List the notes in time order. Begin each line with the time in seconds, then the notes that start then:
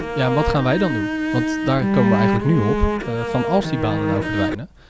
0.00 A#3
0.56 D#4
1.80 G3
2.40 G#3
3.01 A#3
3.63 D#3
4.22 D#4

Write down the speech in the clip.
ja, en wat gaan wij dan doen? Want daar komen we eigenlijk nu op. eh, van als die banen nou verdwijnen.